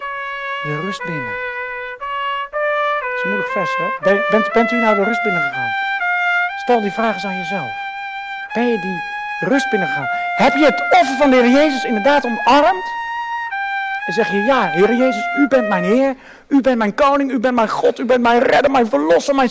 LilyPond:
\new Staff \with { instrumentName = "trumpet" } { \time 4/4 \tempo 4 = 120 cis''2 b'2 | cis''4 d''4 b'4 c''4 | d''4 e''4 f''4 g''4 | f''4 g''2.~ |
g''4 gis''2 g''4 | f''2 g''2~ | g''8 gis''8 ais''2 g''4 | gis''4 g''4 f''4 dis''4 | }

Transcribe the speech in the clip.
de rust binnen. Dat is een moeilijk vers, hè? Bent, bent u nou de rust binnengegaan? Stel die vraag eens aan jezelf. Ben je die rust binnengegaan? Heb je het offer van de Heer Jezus inderdaad omarmd? En zeg je, ja, Heer Jezus, u bent mijn Heer, u bent mijn koning, u bent mijn God, u bent mijn redder, mijn verlosser, mijn